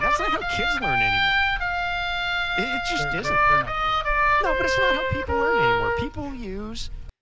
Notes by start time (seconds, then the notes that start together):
0.00 D5
0.18 D#5
0.40 F5
0.81 G5
1.60 F5
3.23 D5
3.66 D#5
4.04 D5
4.44 C5
5.28 A#4